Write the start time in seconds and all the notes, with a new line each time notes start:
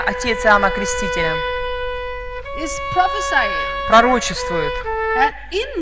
0.00 B4
2.44 C#5
4.35 B4
4.84 A4